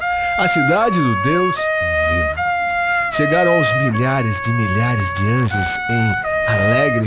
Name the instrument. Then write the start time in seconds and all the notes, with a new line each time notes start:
trumpet
0.00 F5
0.79 C#5
1.56 D#5
2.36 F5
3.12 D#5
3.92 C#5
5.49 F#5
6.23 D#5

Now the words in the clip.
a cidade do Deus vivo. Chegaram aos milhares de milhares de anjos em alegre